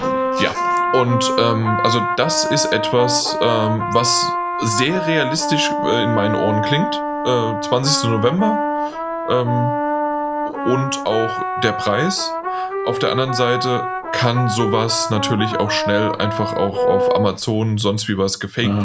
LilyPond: \new Staff \with { instrumentName = "trombone" } { \time 4/4 \tempo 4 = 111 c'4 f'4 c'4 f'4 | dis'4. d'8 dis'4 f'4~ | f'4 dis'4 d'2~ | d'2~ d'8 cis'4 d'8~ |
d'8 e'4 d'2 cis'8~ | cis'8 fis'2 e'8 fis'8 g'8~ | g'8 fis'4. e'8 fis'8 g'8 e'8 | cis'8 fis'16 e'16 dis'4 e'4 b4 | }